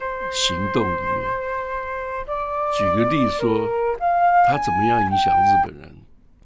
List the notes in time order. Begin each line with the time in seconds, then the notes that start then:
0.00 C5
2.26 D5
3.39 A#4
3.99 F5
4.52 G#5
5.10 G5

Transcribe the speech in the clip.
行动里面。”举个例说。他怎么样影响日本人？